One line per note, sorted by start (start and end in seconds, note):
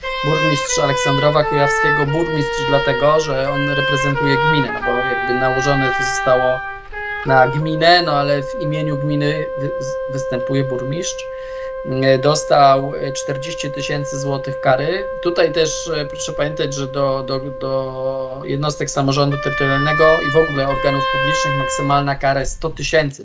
0.03 0.68 C5
0.68 1.37 B4
1.41 2.06 A4
2.06 3.44 A#4
3.45 4.14 C5
4.14 4.66 A#4
4.67 4.81 G#4
4.81 6.88 G4
6.92 7.26 G#4
7.26 7.61 A#4
7.61 19.30 C5
19.30 20.68 D5
20.68 22.06 C5